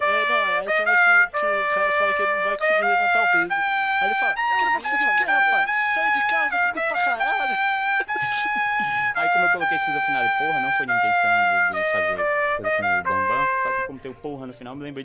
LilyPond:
\new Staff \with { instrumentName = "trumpet" } { \time 4/4 \tempo 4 = 138 d''4. dis''8 f''4 d''4~ | d''2 dis''8 f''4. | g''2 ais''4 gis''4 | g''4 gis''2 f''8 e''8 |
f''8 g''2 gis''4.~ | gis''4 f''4 g''2~ | g''4 f''2 dis''4 | d''4 dis''8 f''8 c''2 | }